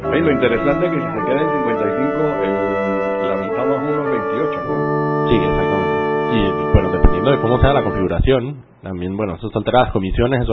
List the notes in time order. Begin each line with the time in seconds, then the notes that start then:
0.00 G3 C#4 E4 E5
0.57 E3
1.17 F#3 D4 A4 D5
1.75 E5
2.31 G3 B4
3.46 A3 C#4 A4
4.04 D5
4.64 D3 A3 F#4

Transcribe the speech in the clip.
¿no? lo interesante es que si se queda en 55, el, la mitad más uno es 28, ¿no? Sí, exactamente. Y bueno, dependiendo de cómo sea la configuración, también, bueno, eso altera las comisiones, eso